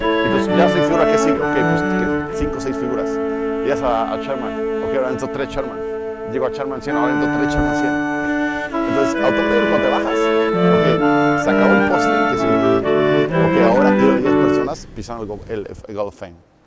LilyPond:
<<
  \new Staff \with { instrumentName = "clarinet" } { \time 4/4 \tempo 4 = 131 cis''4 d''4 e''4 fis''4~ | fis''4 e''2.~ | e''1~ | e''2. fis''4~ |
fis''2. e''4 | d''2 cis''4 d''4 | f''4 e''8 f''16 g''16 f''4 e''4 | d''4 c''4 b'4 a'4 | }
  \new Staff \with { instrumentName = "clarinet" } { \time 4/4 a'1~ | a'1~ | a'1~ | a'1~ |
a'1 | b'2 a'2~ | a'4 ais'4 a'4. g'8 | fis'4 e'4 d'8 e'8 fis'4 | }
  \new Staff \with { instrumentName = "saxophone" } { \time 4/4 e'4 d'4. cis'8 d'4~ | d'4 cis'2.~ | cis'1~ | cis'2. d'4~ |
d'2. e'4~ | e'2. a4 | d'2. cis'4 | a4 g8 a8 b8 c'8 d'4 | }
  \new Staff \with { instrumentName = "cello" } { \time 4/4 a8 g8 fis8 d8 a4 d8 e8 | fis8 d8 a2.~ | a1~ | a2. d4~ |
d2 d'4 cis'4 | gis2 a4 f8 e8 | d4 g4 a4 a,4 | d4 e8 fis8 g4 d4 | }
>>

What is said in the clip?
Entonces, ya seis figuras, ¿qué sigue? Ok, pues que cinco o seis figuras. Llegas a, a Sherman. Ok, ahora necesito tres Sherman. Llego a Sherman 100, ahora necesito tres Sherman 100. Entonces, automáticamente cuando te bajas, ok, se acabó el postre, ¿qué sigue? Ok. ok, ahora quiero 10 personas pisando el, el, el Fame.